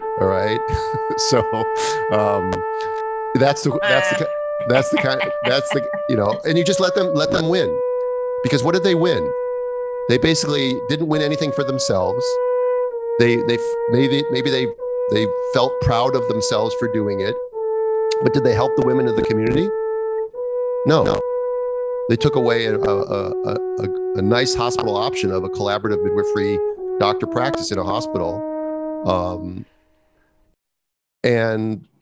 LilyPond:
\new Staff \with { instrumentName = "horn" } { \time 4/4 \tempo 4 = 65 a'1 | d''2. cis''4 | b'1 | cis''4 b'4 ais'2 |
b'2. a'4~ | a'2 b'2 | a'8 g'8 fis'2. | gis'4 fis'8 e'8 dis'2 | }